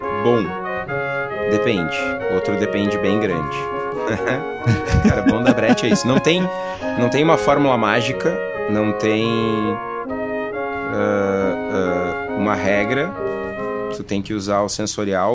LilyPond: <<
  \new Staff \with { instrumentName = "trumpet" } { \time 4/4 \tempo 4 = 137 cis''4. dis''8 f''4 dis''4 | f''4 fis''8 f''8 dis''4. cis''8~ | cis''4. fis''2~ fis''8~ | fis''8 gis''2 ais''4 gis''8~ |
gis''8 fis''4 f''8 dis''2~ | dis''4 cis''2 dis''4 | f''4 fis''2 f''4 | fis''4 f''4 dis''2 | }
  \new Staff \with { instrumentName = "horn" } { \time 4/4 gis'4 ais'8 c''8 cis''4 c''4 | cis''2~ cis''8 c''4 gis'8~ | gis'4. fis'8 gis'8 ais'4 dis''8~ | dis''4. cis''2 dis''8~ |
dis''8 c''4 cis''2~ cis''8 | c''4 gis'4 ais'4 gis'4~ | gis'4 ais'4 gis'2~ | gis'2 ais'4 gis'4 | }
  \new Staff \with { instrumentName = "trombone" } { \time 4/4 f'4 fis'4 gis'2~ | gis'4 ais'4. gis'8 fis'8 f'8~ | f'4 dis'8 cis'4 fis'4.~ | fis'4. f'4 fis'4 dis'8~ |
dis'8 gis'2 ais'4 gis'8 | fis'4 f'2 dis'4 | cis'2 dis'4 cis'4 | dis'4 cis'2 c'4 | }
  \new Staff \with { instrumentName = "tuba" } { \time 4/4 cis'4 fis4 cis4 gis4 | cis'8 c'8 ais8 gis8 fis8 gis4 cis8~ | cis8 cis'8 b8 ais4 dis'8 cis'8 b8 | ais8 b8 gis8 cis'4 fis4 c'8~ |
c'8 gis4 cis'4 fis4 gis8~ | gis4 cis4 ais4 c'4 | cis'4 ais4 c'4 cis'4 | c'4 cis'4 g4 gis4 | }
>>